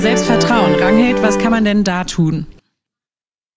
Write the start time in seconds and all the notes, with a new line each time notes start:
0.00 F#3 D4 A4 D5
0.24 E3 G4
0.51 F#3 A4 C5
0.80 D3
1.05 G3 G4 B4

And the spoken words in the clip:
Selbstvertrauen. Ranghild, was kann man denn da tun?